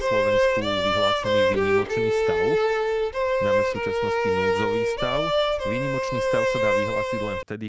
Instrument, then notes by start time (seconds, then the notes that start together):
violin
0.00 C5
0.61 D5
1.23 C5
1.54 G4
1.88 A4
3.13 C5
3.74 A#4
4.97 D5
5.58 C5